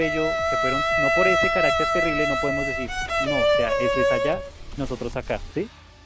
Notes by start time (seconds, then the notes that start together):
0.00 E5
2.87 F#5
3.08 E5
3.26 D5
3.67 C#5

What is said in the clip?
ello que fueron no por ese carácter terrible no podemos decir, no, o sea, eso es allá, nosotros acá, ¿sí?